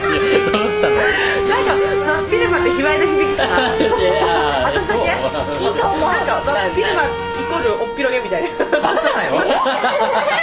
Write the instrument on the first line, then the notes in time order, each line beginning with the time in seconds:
violin
0.00 G4
0.57 G#4
1.16 G4
2.29 F4
2.80 G4
3.40 A4
4.54 A#4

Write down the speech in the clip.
どうしたの？なんか真っ昼間って卑猥な響きしな私だけ？いいと思う。なんか真っ昼間イコールおっぴろげみたいな。バカじゃないの